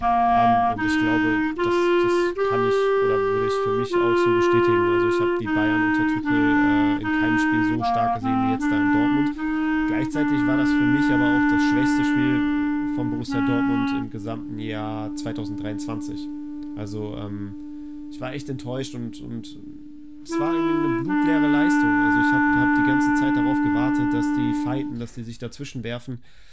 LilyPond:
\new Staff \with { instrumentName = "clarinet" } { \time 4/4 \tempo 4 = 77 ais4 dis'4 f'4 g'4~ | g'4 f'2 dis'4 | d'4 dis'4 ais8 c'8 d'4 | dis'4 d'2.~ |
d'4 cis'4 d'2~ | d'1~ | d'2 e'4 d'4~ | d'1 | }